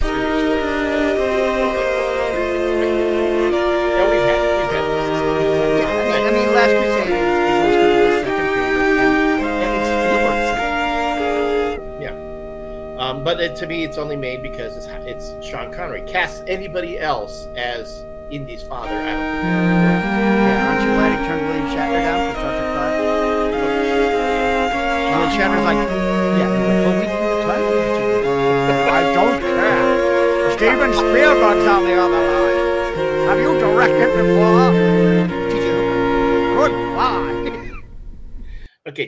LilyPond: <<
  \new Staff \with { instrumentName = "violin" } { \time 4/4 \tempo 4 = 51 dis''2. d''4 | dis''2 f''4 g''4 | f''2 dis''2~ | dis''1 |
g''2~ g''8 f''8 dis''4 | f''2 dis''2 | f''4 cis''4 dis''4 cis''4 | c''2 ais'2 | }
  \new Staff \with { instrumentName = "violin" } { \time 4/4 ais'4 c''2 ais'4~ | ais'4 c''4 ais'8 gis'8 g'4 | c''4 ais'8 gis'8 g'2~ | g'1 |
ais'2.~ ais'8 gis'8~ | gis'4 cis''2 c''4 | cis''4 f'4 c''4 ais'4~ | ais'4 a'4 f'2 | }
  \new Staff \with { instrumentName = "viola" } { \time 4/4 g'2 f'2 | g'4 gis'4 f'4 dis'4~ | dis'4 d'4 ais2~ | ais1 |
dis'4 ais8 c'8 cis'4 dis'4~ | dis'4 cis'4 ais'4 gis'4~ | gis'4 ais'4 f'2 | fis'4 f'8 dis'8 cis'2 | }
  \new Staff \with { instrumentName = "cello" } { \time 4/4 dis'8 d'8 c'8 ais8 a4 ais4 | dis4 gis4 d'4 dis'4 | gis4 ais4 dis2~ | dis1~ |
dis8 f8 g8 gis8 ais4 c'4 | cis'8 c'8 ais8 gis8 fis4 gis4 | cis8 cis'8 c'8 ais8 a4 ais4 | dis4 f4 ais,2 | }
>>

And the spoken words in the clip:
series for us because it, it was more like what we expected Indy to be. You know, we've had we've had these discussions on Yeah, I mean, I mean, Last Crusade is is most people's second favorite, and I, it's Spielberg's second favorite of them. Yeah. Um, but it, to me, it's only made because it's it's Sean Connery. Cast anybody else as Indy's father, I don't think the movie works as well. Yeah, aren't you glad he turned William Shatner down for Star Trek Five? Oh hell yeah! William Sean Shatner's like. Yeah, he's like, but we named the planet after you. I don't care. Steven Spielberg's on the other line. Have you directed before? TJ Hooker. Goodbye. okay,